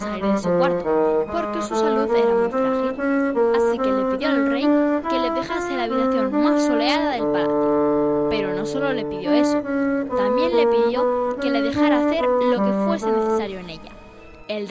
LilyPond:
\new Staff \with { instrumentName = "bassoon" } { \time 4/4 \tempo 4 = 143 gis8 g8 f4 dis4 gis4 | a4 ais4 c'4 cis'4 | ais4 c'4 cis'4 d'4 | e'4 f'4 c'4 d'4~ |
d'4 d2.~ | d2 d'4 cis'4 | b4 ais4 b4 cis'4 | d'4 b4 g4 a4 | }